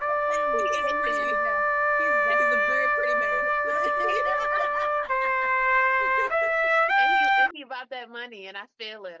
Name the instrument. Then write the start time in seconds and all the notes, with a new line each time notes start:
trumpet
0.00 D5
5.09 C5
6.30 E5
6.88 G5